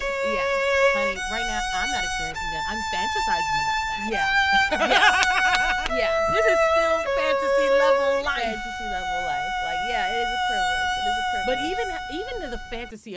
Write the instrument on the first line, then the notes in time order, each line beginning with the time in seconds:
violin
0.00 C#5
1.15 F#5
2.34 A5
4.11 G5
4.70 F#5
5.89 E5
7.05 C#5
8.25 F#5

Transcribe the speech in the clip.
us Yeah. honey right now i'm not experiencing that i'm fantasizing about that Yeah. yeah Yeah. this is still fantasy level life Fantasy level life. Like, yeah, it is a privilege. It is a privilege. but even even the fantasy